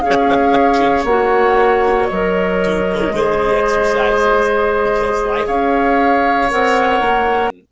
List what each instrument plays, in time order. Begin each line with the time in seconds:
0.00 bassoon C#4, clarinet G#4, oboe C#5, flute F5
1.04 bassoon A#3, clarinet F#4, flute F#5
2.11 bassoon F#3, clarinet A#4, flute D#5
3.11 bassoon G#3, clarinet G#4, oboe C5
5.46 bassoon C#4, oboe C#5, flute F5
6.50 bassoon C4, clarinet A#4, flute F#5
7.01 bassoon A#3